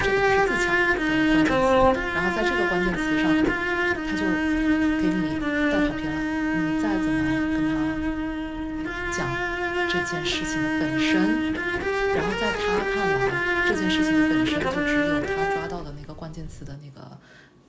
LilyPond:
\new Staff \with { instrumentName = "cello" } { \time 4/4 \tempo 4 = 122 g'4 f'4 dis'4 c'4 | f'2 dis'4 f'4 | dis'2. d'4 | dis'1~ |
dis'2 f'2~ | f'4 dis'2~ dis'8 f'8 | g'8. gis'16 ais'8 gis'8 g'4 f'4 | dis'4. d'16 c'16 d'4 g'4 | }